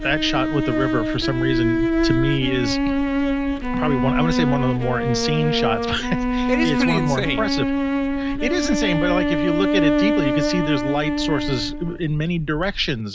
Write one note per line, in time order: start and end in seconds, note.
0.00 1.20 D#4
1.21 2.41 E4
2.41 3.61 C#4
3.61 4.80 B3
4.80 6.00 A#3
6.01 7.21 B3
7.22 8.38 C#4
8.38 11.98 D4